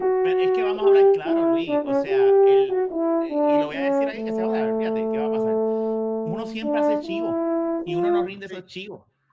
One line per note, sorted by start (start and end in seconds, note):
0.00 0.79 F#4
0.80 1.21 G4
1.25 1.66 E4
1.67 1.85 D4
1.85 2.05 C#4
2.07 2.68 G4
2.68 2.89 F#4
2.91 3.29 E4
3.29 3.70 D4
3.71 4.12 C#4
4.13 6.62 A3
6.62 7.02 D4
7.02 7.85 E4
7.86 8.28 F4